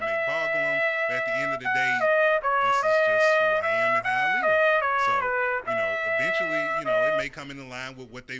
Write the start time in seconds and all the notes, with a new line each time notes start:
0.00 E5
1.64 F#5
2.00 D#5
2.42 C#5
2.82 D#5
3.61 E5
4.04 F#5
4.42 D#5
4.81 C#5
5.21 B4
5.66 E5
6.84 D#5